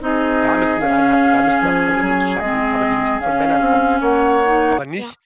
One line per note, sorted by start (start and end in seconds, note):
0.00 0.79 C4
0.00 0.80 D#4
0.00 4.00 G#4
0.00 0.80 D#5
0.79 1.59 C#4
0.79 2.42 C#4
0.79 1.59 F5
1.59 2.00 F3
1.59 2.39 G#5
2.00 2.40 F#3
2.39 3.19 G#3
2.39 3.22 C4
2.39 3.19 D#5
3.19 3.59 C#4
3.19 4.43 C#4
3.19 4.00 F5
3.60 4.00 C4
4.00 4.79 A#3
4.00 4.79 C#5
4.00 4.79 F#5
4.44 4.79 D#4